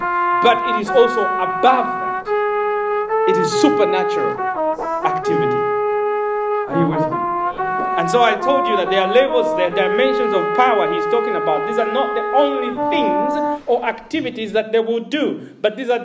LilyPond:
\new Staff \with { instrumentName = "trombone" } { \time 4/4 \tempo 4 = 141 f'2 fis'2~ | fis'4~ fis'16 gis'2 a'8.~ | a'16 gis'2 fis'8 dis'8 e'8 fis'16~ | fis'16 gis'2.~ gis'8 cis'16~ |
cis'16 dis'8 f'4 fis'2 f'16~ | f'8. fis'4 dis'4 gis'4~ gis'16~ | gis'1~ | gis'2 d'2 | }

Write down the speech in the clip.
but it is also above that. It is supernatural activity. Are you with me? And so I told you that there are levels, there are dimensions of power he's talking about. These are not the only things or activities that they will do, but these are